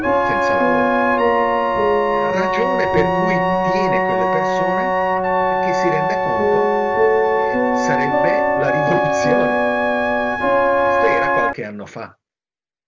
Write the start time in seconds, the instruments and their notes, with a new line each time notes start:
0.00 tuba C#4, trombone F4, horn C#5, trumpet G#5
0.59 tuba B3
1.16 tuba A#3, trumpet A#5
1.75 tuba G#3
2.31 tuba F#3, trombone F#4
2.93 tuba F3
3.48 tuba F#3
5.22 trumpet A5
6.36 tuba G#3
6.94 tuba A3
7.52 tuba B3
8.08 tuba C#4, horn D5
8.66 trumpet G#5
9.22 tuba B3
10.40 tuba C#4, trombone F4, horn C#5